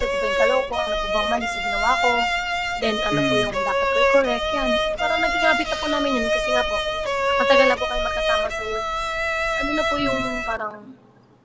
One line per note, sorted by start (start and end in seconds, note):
0.00 0.71 C#5
0.72 1.40 D#5
1.40 2.81 F5
2.81 3.52 D#5
3.53 4.24 C#5
4.24 4.94 D#5
4.98 5.65 F5
5.65 7.05 D#5
7.05 7.76 C#5
7.77 8.47 D#5
8.49 10.57 E5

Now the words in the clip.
Okay po ba yung galaw ko? Ano po bang mali sa ginawa ko? Then, ano po Mm. yung dapat ko i-correct. Yan. Parang naging habit na po namin yun kasi nga po, matagal na po kayo magkasama. So, ano na po yung parang,